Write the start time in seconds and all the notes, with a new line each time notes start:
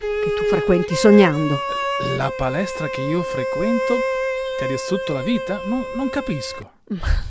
0.01 G#4
0.88 C5
1.32 C#5
2.20 C5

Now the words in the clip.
che tu frequenti sognando. La palestra che io frequento ti ha distrutto la vita? Non, non capisco.